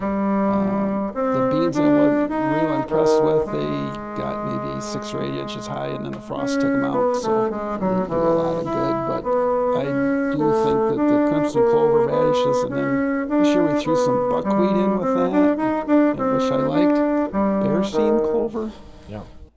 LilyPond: \new Staff \with { instrumentName = "bassoon" } { \time 4/4 \tempo 4 = 104 g2 c'4 d'4 | dis'4 dis4 gis2~ | gis2. cis'4 | b8 a8 gis8 fis8 e4 e'4 |
b4 cis'4 a4 d'4 | ais4 b4 cis'4 d'4 | b4 g4 c'8 d'8 dis'8 d'8 | c'4 d'4 g4 dis4 | }